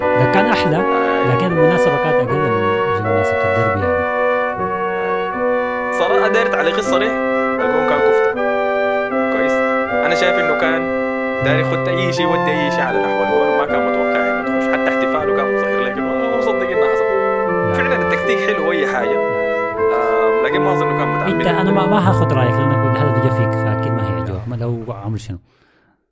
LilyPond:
<<
  \new Staff \with { instrumentName = "trumpet" } { \time 4/4 \tempo 4 = 79 b'4 cis''4 d''4 cis''4 | e''4 d''4 cis''4 d''4~ | d''4 e''4 fis''4 g''4 | e''4 f''4 e''2 |
a''4 g''4 f''4 e''4 | d''4 e''2 d''4~ | d''4 e''4 c''4 b'4~ | b'4 a'2. | }
  \new Staff \with { instrumentName = "horn" } { \time 4/4 fis'2~ fis'8 b'8 ais'4 | cis''4 b'4 ais'4 b'4~ | b'4 c''2 d''4 | c''4 d''4 c''2~ |
c''4 b'8 c''8 d''4 c''4 | b'4 c''2.~ | c''4 b'4 a'2 | gis'4 e'2. | }
  \new Staff \with { instrumentName = "trombone" } { \time 4/4 d'4 cis'4 b4 fis'4~ | fis'1 | g'2 a'4 g'4~ | g'1 |
f'8 e'8 d'4 g'2~ | g'2 a'2 | g'4 e'2 f'4 | e'8 d'8 c'2. | }
  \new Staff \with { instrumentName = "tuba" } { \time 4/4 b4 ais4 b4 fis4 | ais4 b4 fis4 b4 | g4 c'4 b8 a8 b4 | c'4 b4 c'4 c4 |
f4 g8 a8 b4 c'4 | g4 c'8 b8 a8 g8 f4 | g4 gis4 a4 d4 | e4 a,2. | }
>>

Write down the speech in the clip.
ده كان أحلى آي. لكن المناسبة كانت أقل من زي مناسبة الديربي يعني. هاي صراحة داير تعليقي الصريح الجون كان كفتة. كويس. أنا شايف إنه كان داير يخد أي شيء يودي أي شيء على نحو الجون وما كان متوقع إنه تخش. حتى احتفاله كان مظهر لك انه آه، ما مصدق انها حصل. لا فعلا لا التكتيك حلو وأي حاجة. لا لا يا. آم لكن ما أظن إنه كان متعمد إنت أنا ما, ما هاخذ رأيك لانك الهدف جا فيك فأكيد ما هي يا. عجبك. ما لو عمل شنو.